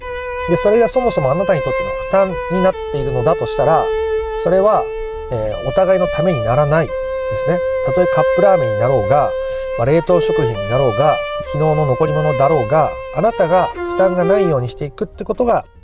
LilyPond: \new Staff \with { instrumentName = "violin" } { \time 4/4 \tempo 4 = 131 b'2 c''2~ | c''4 b'4 a'2~ | a'1 | d''2. c''4~ |
c''1~ | c''4. ais'8 a'4 d''4~ | d''4 c''2.~ | c''4 ais'4 f'4 g'4 | }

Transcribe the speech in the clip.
で、それがそもそもあなたにとっての負担になっているのだとしたら、それは、えー、お互いのためにならないですね。たとえカップラーメンになろうが、まあ、冷凍食品になろうが、昨日の残り物だろうが、あなたが負担がないようにしていくってことが